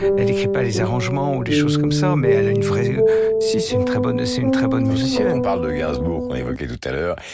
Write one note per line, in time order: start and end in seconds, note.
0.00 0.73 G3
0.74 1.47 F#3
1.47 2.20 D3
2.22 2.95 G3
2.95 3.68 A3
3.70 4.41 B3
4.41 5.12 C4
5.12 6.56 B3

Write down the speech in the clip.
elle écrit pas les arrangements ou des choses comme ça, mais elle a une vraie. Si, c'est une très bonne, c'est une très bonne musicienne. Quand on parle de Gainsbourg qu'on évoquait tout à l'heure,